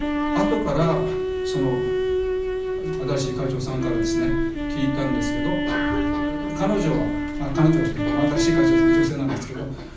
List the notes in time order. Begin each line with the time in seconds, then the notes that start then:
0.00 D4
0.77 F#4
3.79 E4
4.55 D4
7.55 E4
7.97 D4
8.35 E4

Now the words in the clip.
後からその新しい会長さんからですね聞いたんですけど彼女はあ彼女新しい会長さん女性なんですけど